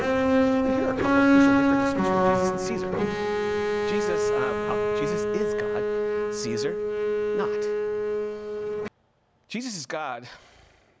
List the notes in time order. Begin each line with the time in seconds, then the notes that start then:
0.00 C4
1.01 C#4
1.95 F#3
2.97 G#3